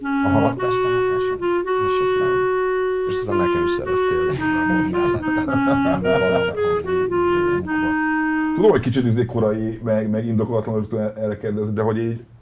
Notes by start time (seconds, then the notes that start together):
0.00 C#4
0.56 F#4
1.38 F4
1.63 F#4
3.27 F4
3.82 F#4
4.36 D#4
4.90 F4
5.18 D#4
5.45 C#4
6.00 A#4
6.54 G#4
6.84 F#4
7.08 F4
7.63 D#4